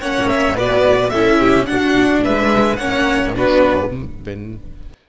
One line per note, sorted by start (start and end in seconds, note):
0.00 0.55 A#3
0.00 0.56 C#4
0.00 0.55 C#5
0.00 0.28 F#5
0.28 0.56 E5
0.55 1.10 B3
0.55 1.12 F#4
0.55 1.10 B4
0.55 1.09 D5
1.09 1.69 C#4
1.09 1.65 E4
1.09 1.39 A4
1.09 1.65 E5
1.39 1.67 G4
1.65 2.76 D4
1.65 2.24 D4
1.65 2.23 F#4
1.65 2.21 F#5
2.23 2.78 G#3
2.23 2.79 B4
2.23 2.75 E5
2.75 3.33 A#3
2.75 3.34 C#4
2.75 3.34 C#5
2.75 3.31 F#5
3.34 3.94 B3
3.34 3.90 D4
3.34 3.91 F#4
3.34 3.92 B4